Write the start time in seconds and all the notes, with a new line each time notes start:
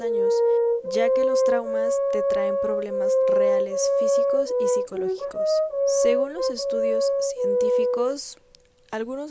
0.00 A#4
0.83 C5
1.63 C#5
2.87 C5
3.68 C#5
4.46 B4
4.93 F#4
5.18 C#5
5.33 D#5
5.70 C#5
6.35 C5
6.55 C#5
7.36 B4